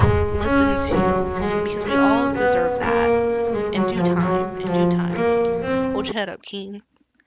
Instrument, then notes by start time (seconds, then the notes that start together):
double bass
0.00 G#3
0.44 C#4
0.95 F#3
1.40 G#3
1.88 C#4
2.35 B3
2.84 A#3
3.53 G#3
3.75 F#3
3.98 F3
4.21 F#3
4.67 F3
5.16 A#3
5.62 C4